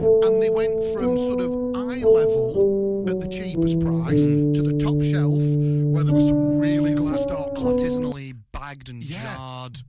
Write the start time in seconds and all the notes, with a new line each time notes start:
0.00 A3
0.99 B3
2.02 A3
2.53 G3
3.04 F#3
3.54 E3
4.08 D3
6.08 D4
7.10 C#4
7.62 B3